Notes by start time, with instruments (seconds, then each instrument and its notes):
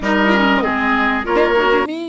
0.01 bassoon G3, clarinet D#4, oboe A#4, flute D#5
0.32 clarinet C#4
0.61 bassoon G#3, clarinet C4, oboe G#4
1.24 bassoon A#3, clarinet F4, oboe A#4, flute C#5
1.56 clarinet F#4